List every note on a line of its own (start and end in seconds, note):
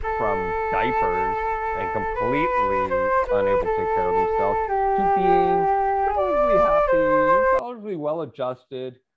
0.02 2.15 A4
2.15 2.87 B4
2.89 3.25 C5
3.27 3.63 B4
3.63 4.68 A4
4.68 6.12 G4
6.15 6.87 D5
6.87 7.59 C5